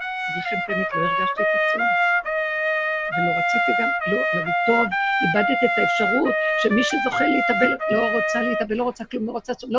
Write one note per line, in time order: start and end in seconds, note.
0.00 0.44 F#5
0.45 0.67 F5
0.68 0.90 D#5
0.90 1.35 C#5
1.36 1.78 D#5
1.78 2.22 F5
2.24 3.11 D#5
3.11 4.00 F5
4.00 4.44 D#5
4.45 4.89 F5
4.90 5.35 G5
5.35 6.24 F5
6.24 6.69 D#5
6.69 6.89 D5
6.89 7.12 G5
7.12 7.78 F5
7.79 8.68 D#5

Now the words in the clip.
אגיד לכם את האמת, לא הרגשתי את הצום. ולא רציתי גם, לא, להגיד, טוב, איבדת את האפשרות שמי שזוכה להתאבל, לא רוצה להתאבל, לא רוצה כלום, לא רוצה, לא